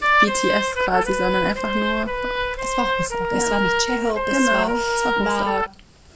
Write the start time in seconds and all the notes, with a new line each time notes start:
0.01 D5
0.26 C5
0.75 B4
0.93 A4
1.05 B4
1.55 C5
2.06 B4
2.57 C5
3.10 A#4
4.15 C5
4.66 A#4
5.45 A4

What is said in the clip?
BTS quasi, sondern einfach nur. Es war Hosok. Ja. Es war nicht J-Hope. Genau, es war, es war, war